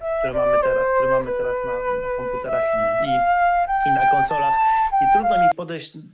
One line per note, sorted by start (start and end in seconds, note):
0.00 0.31 E5
0.33 0.62 D5
0.62 1.23 C5
1.24 2.45 B4
2.45 3.05 E5
3.05 3.66 F5
3.66 4.27 G5
4.28 4.89 A5
4.91 5.22 G5
5.22 5.52 F5